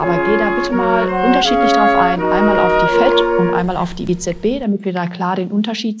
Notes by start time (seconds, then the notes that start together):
0.00 C#3 F4 G#4 C#5
0.70 F#3 F#4 A#4
1.07 C5 F#5
1.41 C#4 G#4 C#5 F5
2.14 D#4 F#4 A#4 D#5
2.86 A#3 F4 C#5